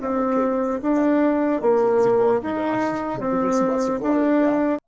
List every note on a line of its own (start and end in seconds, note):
0.00 0.80 C4
0.82 1.61 D4
1.61 2.41 A#3
2.41 3.20 D#4
3.20 4.00 C4
4.02 4.79 D4